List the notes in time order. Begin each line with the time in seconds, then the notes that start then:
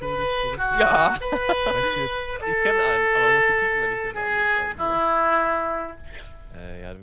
0.00 B4
0.57 F#4
1.20 B4
2.41 A4
4.14 G#4
4.78 E4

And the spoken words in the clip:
huldigt, so richtig? Ja, Meinst du jetzt? ich kenne einen, aber musst du piepen, wenn ich den Namen jetzt sagen soll. Äh, ja, du